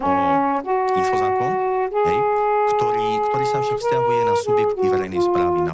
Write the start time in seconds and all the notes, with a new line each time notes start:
0.00 C#4
0.63 F#4
1.90 G#4
3.80 A#4
4.42 G#4
4.74 F#4
5.10 F4